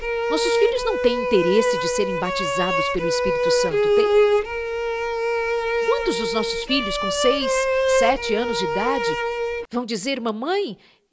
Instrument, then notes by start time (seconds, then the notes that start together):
violin
0.00 A#4
0.76 B4
2.23 C#5
2.98 B4
3.70 G#4
4.44 A#4
6.68 D5
7.40 C5
8.15 A#4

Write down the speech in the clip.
Nossos filhos não têm interesse de serem batizados pelo Espírito Santo, têm? Quantos dos nossos filhos com seis, sete anos de idade vão dizer, mamãe,